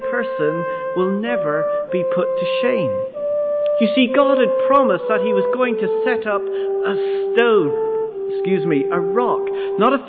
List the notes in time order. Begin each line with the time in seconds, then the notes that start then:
0.00 C5
1.25 D5
1.88 C5
3.13 D5
4.06 C5
4.98 B4
5.62 A4
6.28 G4
7.52 A4
8.11 G4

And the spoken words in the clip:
person will never be put to shame. You see, God had promised that He was going to set up a stone excuse me, a rock. Not a